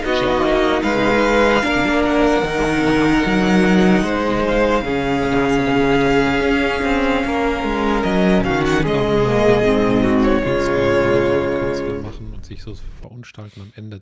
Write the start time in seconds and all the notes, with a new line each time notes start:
0.00 B3 D#4 F#4 D#5
0.42 A#3
0.82 G#3 B4 F5
1.63 A#3 D4 A#4
2.04 F#5
2.42 D#3 D#4
3.25 F#3
4.02 G#3 C5
4.47 F5
4.82 C#3 C#4 G#4
6.40 C#4
6.84 C4
7.25 A#3 A#4
7.63 G#3
8.03 F#3 D#5
8.43 D#3 F#4 F5
8.65 F#5
8.83 G#3 G#4 D#5
9.25 A#3
9.62 G#2 C4
10.02 F#4
10.23 C#5
10.42 C#3 G#3 F4